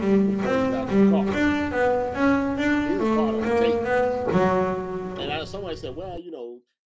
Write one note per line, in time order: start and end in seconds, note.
0.00 0.43 G3
0.45 0.88 C4
0.89 1.31 G3
1.33 1.71 D4
1.71 2.14 B3
2.14 2.57 C#4
2.57 2.99 D4
2.99 3.42 A3
3.44 3.84 A#3
3.84 4.27 B3
4.32 5.18 F#3